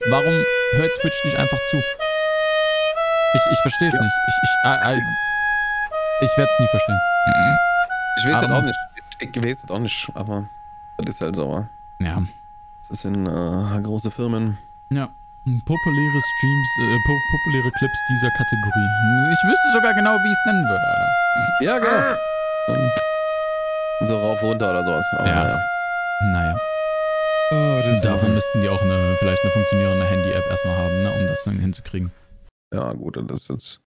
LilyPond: \new Staff \with { instrumentName = "clarinet" } { \time 4/4 \tempo 4 = 61 b'4 cis''4 dis''4 e''8. gis''16 | fis''4 gis''4 dis''4 f''4 | fis''4 gis''2.~ | gis''1 |
ais''2 gis''4 fis''4~ | fis''4 f''4 dis''2~ | dis''4 f''2 dis''4~ | dis''8 cis''2.~ cis''8 | }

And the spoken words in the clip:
Warum hört Twitch nicht einfach zu? Ich, ich verstehe es ja. nicht. Ich, ich, I, I, ich werde es nie verstehen. Ich weiß das auch nicht. Ich, ich weiß das auch nicht, aber das ist halt so. Ja. Das sind äh, große Firmen. Ja. Populäre Streams, äh, populäre Clips dieser Kategorie. Ich wüsste sogar genau, wie ich es nennen würde, Alter. Ja, genau. Und so rauf runter oder sowas. Aber ja. naja. Naja. Oh, Dafür müssten die auch eine, vielleicht eine funktionierende Handy-App erstmal haben, ne, um das dann hinzukriegen. Ja, gut, das ist jetzt.